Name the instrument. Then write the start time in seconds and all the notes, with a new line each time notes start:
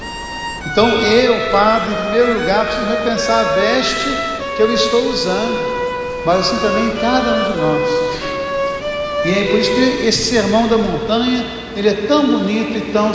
violin
0.00 A#5
0.60 F#5
1.25 E5
1.89 D#5
2.20 E5
2.36 F#5
2.52 D#5
3.14 C#5
3.78 E5
4.39 C#5
5.04 B4
6.30 C#5
6.95 D5
7.54 B4
8.20 C#5
8.81 D5
9.44 B4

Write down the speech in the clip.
Então eu, padre, em primeiro lugar, preciso repensar a veste que eu estou usando, mas assim também cada um de nós. E é por isso que esse sermão da montanha, ele é tão bonito e tão